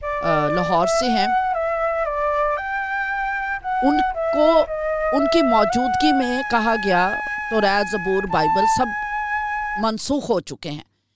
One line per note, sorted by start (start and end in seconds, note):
0.01 0.79 D5
0.79 1.02 E5
1.02 1.54 F#5
1.54 2.05 E5
2.05 2.56 D5
2.56 3.60 G5
3.62 4.13 F#5
4.14 4.66 E5
4.66 5.18 D#5
5.18 5.69 E5
5.69 6.20 F#5
6.20 8.27 G#5
8.29 8.79 A5
8.79 9.83 G#5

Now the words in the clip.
لاہور سے ہیں۔ ان کو، ان کی موجودگی میں کہا گیا، تو ریت زبور بائبل سب منسوخ ہو چکے ہیں۔